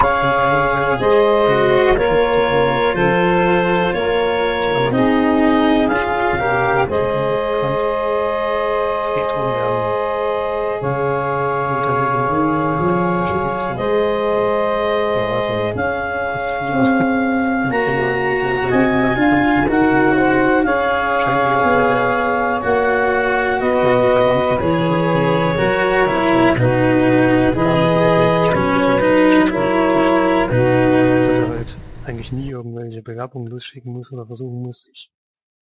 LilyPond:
<<
  \new Staff \with { instrumentName = "clarinet" } { \time 4/4 \tempo 4 = 61 f''4 dis''4 cis''4 c''4 | cis''4 dis''4 f''4 dis''4~ | dis''2. f''4~ | f''2 dis''2 |
f''2 ais''4 gis''4 | fis''4 f''2 fis''4 | dis''4 cis''2 b'4 | dis''4 cis''8 b'8 cis''4 b'4 | }
  \new Staff \with { instrumentName = "saxophone" } { \time 4/4 cis''4 c''4 ais'4 a'4 | ais'4 gis'4. ais'8 c''4~ | c''2. cis''4~ | cis''2 c''2 |
cis''2. dis''8 f''8 | ais'8 c''8 cis''2. | b'2 ais'4 fis'4 | b'2 ais'4 fis'4 | }
  \new Staff \with { instrumentName = "cello" } { \time 4/4 gis'4. fis'8 f'2~ | f'4 dis'4 f'8 g'8 gis'4~ | gis'1~ | gis'1~ |
gis'2 fis'4. f'8 | fis'4 gis'2 fis'4~ | fis'4 gis'4 fis'8 e'8 dis'4 | gis'4 cis'8 dis'8 e'4 dis'4 | }
  \new Staff \with { instrumentName = "tuba" } { \time 4/4 cis'4 gis4 ais4 f4 | ais4 c'4 cis'4 gis4~ | gis2. cis4~ | cis8 dis8 f8 fis8 gis2 |
cis'4 c'4 ais4 c'8 d'8 | dis'4 cis'4 b4 ais4 | b4 e4 fis4 b,4 | e4 fis2 b,4 | }
>>